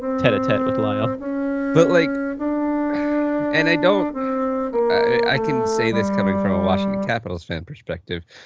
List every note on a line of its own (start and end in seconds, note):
0.00 1.18 C4
1.19 2.37 C#4
2.38 4.13 D4
4.13 4.71 C4
4.71 5.30 A#3
5.32 5.90 A3
5.90 7.08 G3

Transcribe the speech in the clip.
tete a tete with Lyle. But like, and I don't. I, I can say this coming from a Washington Capitals fan perspective